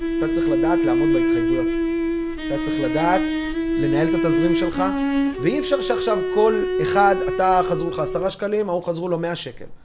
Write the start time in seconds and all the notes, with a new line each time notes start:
0.00 E4
2.37 D#4
3.53 E4
4.74 C#4
5.34 F#4